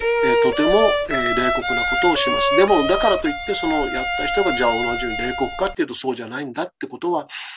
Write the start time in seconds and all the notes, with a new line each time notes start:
0.00 A#4
0.52 D5
1.10 E5
1.61 F5
2.14 C#5
2.67 D#5
3.24 F5